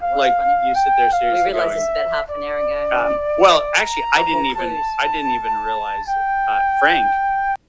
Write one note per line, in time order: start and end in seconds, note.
0.00 0.74 F5
0.74 1.12 G5
1.12 1.49 F5
1.51 2.26 E5
2.27 3.77 D5
3.77 4.53 A#5
4.54 6.06 A5
6.06 7.56 G5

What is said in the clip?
It was like funny. you sit there seriously. We seriously realized going. this about half an hour ago. Um, well, actually, I Couple didn't even clues. I didn't even realize it. Uh, Frank